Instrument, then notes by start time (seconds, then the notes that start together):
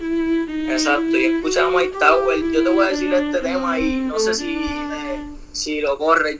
viola
0.00 E4
0.47 D#4
0.95 E4
1.42 F#4
1.93 G4
2.41 E4
2.89 D4
3.41 C4
4.12 A3
4.37 D4